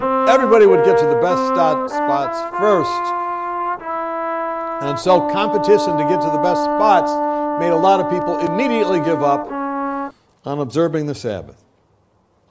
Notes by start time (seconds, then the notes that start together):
0.00 C4
0.64 A#3
1.27 C4
1.90 D4
2.21 E4
2.52 F4
3.79 E4
5.04 D4
9.49 C#4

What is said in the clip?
everybody would get to the best spots first. And so competition to get to the best spots made a lot of people immediately give up on observing the Sabbath.